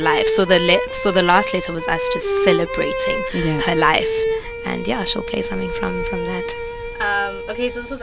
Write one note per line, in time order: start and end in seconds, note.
0.00 0.43 A4
0.44 0.87 B4
0.87 1.75 C5
1.77 2.22 B4
2.22 2.65 G4
2.65 3.31 C5
3.31 3.97 A#4
3.97 4.41 A4
4.43 7.94 A#4